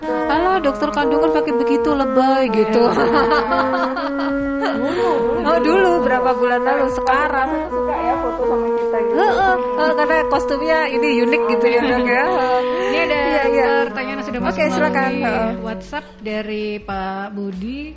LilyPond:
\new Staff \with { instrumentName = "bassoon" } { \time 4/4 \tempo 4 = 121 dis'4 gis4 dis4 ais4 | c'4 a4 ais4 c'4 | cis'2 ais4 b4~ | b2. dis'8 b8 |
e'4 ais2 b4~ | b2 ais2 | b2. ais4 | gis4 fis2. | }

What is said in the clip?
halo dokter kandungan pakai begitu lebay gitu. dulu, dulu, oh dulu berapa bulan lalu sekarang saya tuh suka ya foto sama kita gitu oh, karena kostumnya ini unik gitu ya dok ya Ini ada Iya, iya. pertanyaan yang sudah masuk Oke, silakan. WhatsApp dari Pak Budi.